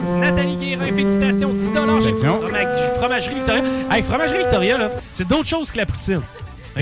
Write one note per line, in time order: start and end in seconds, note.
0.00 0.83 F3
0.86 1.66 G3
1.66 2.49 A3
2.50 3.32 B3
3.32 4.16 C4
4.16 4.99 B3